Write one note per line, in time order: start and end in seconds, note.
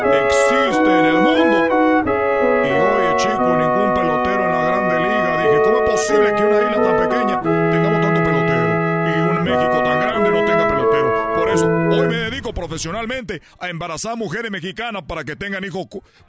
0.00 0.70 C#4
0.00 0.66 G#4
0.00 0.69 C#5
0.00 0.71 E5
0.66 1.36 D#4
0.66 1.33 F#4
0.66 2.04 B4
0.66 1.35 F#5
1.35 1.68 E4
1.35 1.70 E4
1.35 1.69 G#5
1.68 2.02 D#4
1.68 2.03 F#4
1.68 2.03 F#5
2.04 2.38 C#4
2.04 2.69 G#4
2.04 3.39 C#5
2.04 3.38 E5
2.40 2.72 B3
2.69 3.37 A#3
2.69 6.06 F#4
3.37 5.40 B3
3.37 11.15 B4
3.37 7.42 D#5
5.42 6.09 A3
6.07 6.75 G#3
6.07 6.75 G#4
6.75 7.41 B3
6.75 7.09 A4
7.09 7.43 F#4
7.41 9.43 E3
7.41 9.46 G#4
7.41 9.46 E5
9.45 10.13 B3
9.45 10.13 F#4
9.45 10.13 D#5
10.13 10.78 G#3
10.13 12.15 E4
10.13 10.79 E5
10.78 11.46 A3
10.78 11.47 C#5
11.16 11.82 A4
11.48 12.18 E3
11.48 12.16 B4
11.82 12.15 G#4